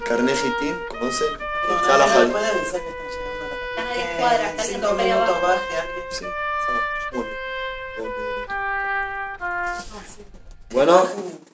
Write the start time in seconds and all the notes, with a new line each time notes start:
0.00 A#4
0.92 D#5
1.39 D5
2.28 C5
2.74 B4
4.86 C5
6.22 D5
7.12 C5
8.03 B4
8.47 G4
9.39 F4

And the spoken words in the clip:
Carnegie ¿conocen? Perdón, Que Salah ¿alguien al- me puede avisar que están llegando a las Están a 10 que cuadras, en está cinco minutos baje alguien. Sí, Salah Shmuel, o de- Bueno,